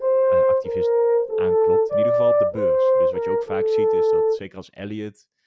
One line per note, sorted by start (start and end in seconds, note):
0.00 0.62 C5
0.64 1.27 A#4
1.29 1.89 A4
1.89 2.52 D5
2.53 3.13 C5
3.13 3.44 A#4
3.47 4.39 A4